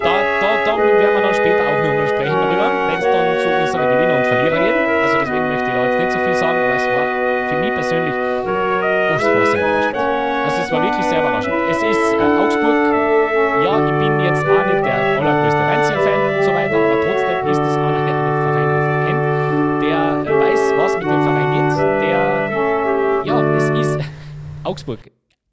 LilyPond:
<<
  \new Staff \with { instrumentName = "trumpet" } { \time 4/4 \tempo 4 = 80 e''4 dis''2 fis''4~ | fis''4 dis''4 e''4 dis''4~ | dis''2.~ dis''16 cis''8 dis''16~ | dis''16 e''8 gis''8 fis''2 e''8.~ |
e''16 fis''4 e''4 d''4. e''16~ | e''16 fis''4 e''2 d''8.~ | d''2. e''4 | fis''4 e''2 d''4 | }
  \new Staff \with { instrumentName = "clarinet" } { \time 4/4 cis''4 b'2 ais'4 | cis''4 b'4. ais'8 b'4~ | b'2.~ b'16 ais'8.~ | ais'16 b'4 cis''4 b'4. a'16~ |
a'2.~ a'16 b'8 cis''16~ | cis''16 d''2 cis''4 a'8.~ | a'2. g'4 | fis'4 b'4 a'8 g'8 fis'4 | }
  \new Staff \with { instrumentName = "saxophone" } { \time 4/4 gis'2. cis'4 | fis'2 e'4 fis'4~ | fis'1~ | fis'16 e'8 dis'8 cis'4 d'4 e'8.~ |
e'8. d'4 cis'8 fis'4 g'8.~ | g'16 a'4 b'8 g'8 e'8 fis'4~ fis'16~ | fis'2. cis'4 | d'2 cis'4 a4 | }
  \new Staff \with { instrumentName = "tuba" } { \time 4/4 cis'4 gis2 fis4 | ais4 b4 cis'4 b4~ | b2.~ b16 fis8.~ | fis16 gis4 ais4 b4 cis'8.~ |
cis'16 d'4 a4 d4 g8.~ | g16 d4 g4 a4 d8.~ | d2 d'4 a4 | d4 g4 a4 d4 | }
>>